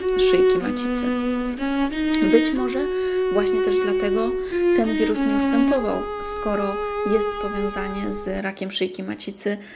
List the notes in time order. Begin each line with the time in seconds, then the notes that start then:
0.00 F#4
0.60 B3
1.58 C#4
1.91 D#4
2.55 F#4
4.51 F4
4.85 D#4
5.14 C#4
5.76 G#4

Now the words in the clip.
szyjki macicy. Być może właśnie też dlatego ten wirus nie ustępował, skoro jest powiązanie z rakiem szyjki macicy